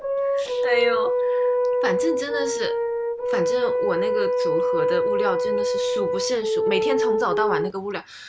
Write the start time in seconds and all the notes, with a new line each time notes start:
0.00 C#5
0.46 B4
2.28 A#4
3.18 B4
6.40 A4
7.27 G#4